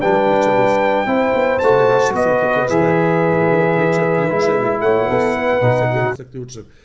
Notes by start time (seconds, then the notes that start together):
0.00 G3 D4 B4 G5
1.06 C4 E4 C5
1.34 B3
1.59 A3 F#4 A5
2.13 B3 B4 D#5
2.69 E3 G#4 E5
4.29 G#3 E4
4.80 A3 C#5 F#5
5.09 B3 A4
5.35 B4
5.60 B2 D#4
5.89 F#4